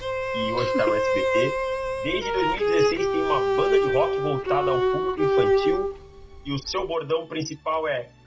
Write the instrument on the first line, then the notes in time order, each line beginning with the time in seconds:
violin
0.00 C5
2.20 A#4
2.58 G#4
2.96 G4
4.45 F#4
5.16 G4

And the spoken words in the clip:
e hoje está no SBT. Desde 2016 tem uma banda de rock voltada ao público infantil e o seu bordão principal é